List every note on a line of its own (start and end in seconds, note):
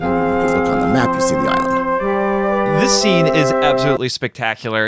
0.00 2.00 F3
0.00 1.99 C4
0.00 1.00 G#4
0.00 0.98 F5
0.98 1.98 C5
0.98 2.50 C5
1.98 3.00 G3
1.98 3.97 G4
1.98 2.98 D5
2.50 2.99 B4
2.99 3.97 C4
2.99 3.97 C5
2.99 3.97 E5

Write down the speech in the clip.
And if you could look on the map, you see the island. this scene is absolutely spectacular.